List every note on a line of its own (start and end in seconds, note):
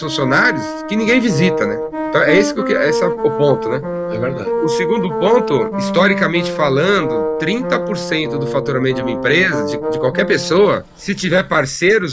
0.00 1.26 D#4
1.26 1.89 D#3
1.91 2.23 D#4
2.25 2.55 D4
2.55 2.84 C4
2.84 3.15 A#3
3.15 3.78 A3
3.82 4.43 F3
4.43 5.06 A#3
5.07 5.70 A3
5.70 6.32 G3
6.32 6.95 F3
6.97 7.59 D#3
7.59 8.20 F3
8.20 8.83 A#2
8.87 9.49 C3
9.49 9.80 D3
9.80 10.11 D#3
10.11 10.74 F3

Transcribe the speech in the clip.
funcionários que ninguém visita, né? Então, é esse, que, esse é o ponto, né? É verdade. O segundo ponto, historicamente falando, 30% do faturamento de uma empresa, de, de qualquer pessoa, se tiver parceiros,